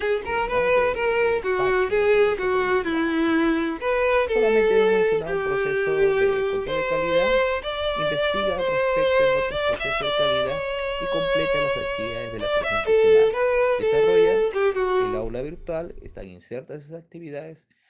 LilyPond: \new Staff \with { instrumentName = "violin" } { \time 4/4 \tempo 4 = 126 gis'8 ais'8 b'4 ais'4 fis'4 | gis'4 fis'4 e'2 | b'4 a'2 g'4~ | g'2 c''2 |
d''2 c''2 | d''8 e''8 d''4 cis''2~ | cis''2 d''8 e''8 a'4 | b'4 a'4. g'8 fis'4 | }